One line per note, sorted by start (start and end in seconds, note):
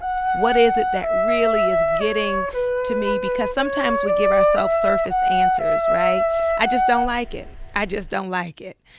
0.00 1.02 F#5
1.02 2.00 E5
2.00 2.51 C#5
2.53 3.54 B4
3.56 4.06 C#5
4.06 4.56 D5
4.56 5.07 E5
5.08 5.58 F#5
5.58 6.60 E5
6.60 7.11 F#5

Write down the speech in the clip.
What is it that really is getting to me? Because sometimes we give ourselves surface answers, right? I just don't like it. I just don't like it.